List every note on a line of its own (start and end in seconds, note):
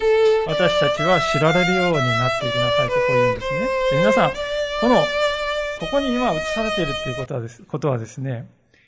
0.00 0.48 A4
0.48 0.97 D5
0.97 1.44 E5
1.44 1.92 F5
1.93 2.40 E5
2.40 2.88 D5
2.88 3.36 B4
3.40 4.34 C5
4.34 5.79 D5
5.80 7.25 D#5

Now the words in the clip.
私たちは知られるようになっていきなさいとこう言うんですね。で皆さん、この、ここに今映されているということはですことはですね、